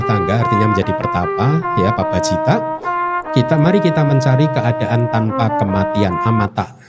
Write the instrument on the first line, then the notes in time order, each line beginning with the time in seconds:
trombone
0.00 G4
0.41 F4
0.82 D#4
1.02 F4
1.22 G4
1.62 F4
2.00 D#4
2.84 F4
3.24 D#4
5.29 C4
5.47 D4
5.68 D#4
6.09 F4